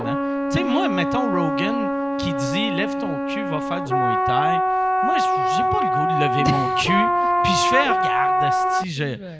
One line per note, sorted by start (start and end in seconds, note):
0.00 3.90 C#4
3.90 6.85 F#4
6.87 7.85 F4
7.88 8.84 F#4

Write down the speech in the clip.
maintenant. Tu sais, moi, mettons Rogan qui dit lève ton cul, va faire du Muay Thai. Moi, j'ai pas le goût de lever mon cul. Puis je fais, regarde, esti, je,